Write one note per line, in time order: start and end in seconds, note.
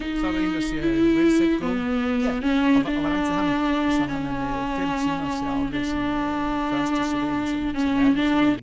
0.00 0.81 D#4
0.81 1.61 E4
1.61 2.42 B3
2.42 2.82 C#4
2.86 4.08 D4
4.08 5.71 C#4
5.72 7.74 D4
7.74 8.15 C#4
8.15 8.56 D4